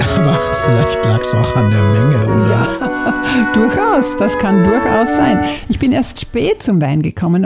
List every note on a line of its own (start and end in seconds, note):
0.00 0.29 C#4
0.00 0.57 G#4
0.00 1.11 C#5
0.00 1.12 E5
0.29 0.57 B3
0.58 1.13 A#3
0.58 1.70 F#4
1.12 1.69 B3
1.12 2.25 B4
1.12 1.68 D#5
1.69 2.25 E3
1.69 2.24 G#4
1.69 2.79 C#5
2.24 2.79 F#3
2.24 2.52 F#4
2.24 2.78 A#4
2.52 2.80 E4
2.78 3.90 B2
2.78 4.46 D4
2.78 4.17 F#4
2.78 4.46 B4
3.91 4.47 B3
4.20 4.45 G#4
4.45 5.03 A3
4.45 4.99 E4
4.45 5.56 A4
4.45 4.99 C#5
4.99 5.54 D4
4.99 5.59 D4
4.99 5.55 F#5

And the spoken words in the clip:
aber vielleicht lag es auch an der Menge, oder? Ja, durchaus. Das kann durchaus sein. Ich bin erst spät zum Wein gekommen.